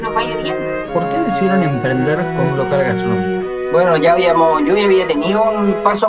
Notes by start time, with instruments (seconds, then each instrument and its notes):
0.00 cello D#3, viola F#3, violin A#4, flute D#5
0.45 violin C5
0.84 cello C#3, viola G#3, violin C#5, flute F5
1.29 viola G#4
1.71 cello D#3, viola F#4, flute F#5
2.13 cello E3, violin B4
2.54 cello F#3, violin A#4
3.41 cello B3, violin B4, flute D#5
4.72 cello A#3
5.11 cello G#3, viola G#4, flute E5